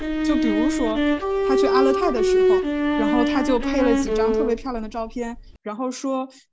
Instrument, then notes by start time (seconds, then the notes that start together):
viola
0.00 D#4
0.94 D4
1.20 G4
2.15 F#4
2.62 D4
3.61 C#4
4.06 A3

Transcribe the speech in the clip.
就比如说他去阿勒泰的时候，然后他就配了几张特别漂亮的照片，然后说